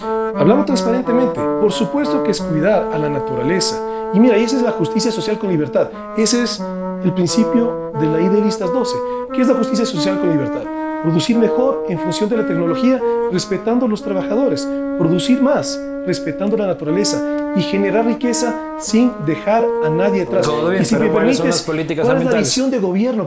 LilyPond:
\new Staff \with { instrumentName = "bassoon" } { \time 4/4 \tempo 4 = 89 a8 g8 fis8 e8 d8 cis8 d8 fis8 | a1~ | a8. gis4 fis4 e4 a16~ | a8. b4 c'4 d'4 dis'16~ |
dis'8. dis4 dis'8 cis'8 c'8 ais8 gis16~ | gis8. cis'2.~ cis'16~ | cis'4 d'2 dis'4 | gis4 ais4 ais,4 dis4 | }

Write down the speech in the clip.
Hablamos transparentemente. Por supuesto que es cuidar a la naturaleza. Y mira, y esa es la justicia social con libertad. Ese es el principio de la Idealistas 12. ¿Qué es la justicia social con libertad? Producir mejor en función de la tecnología, respetando a los trabajadores. Producir más, respetando la naturaleza. Y generar riqueza sin dejar a nadie atrás. Todo bien, y si pero ¿cuáles son las políticas ¿cuál es la visión de gobierno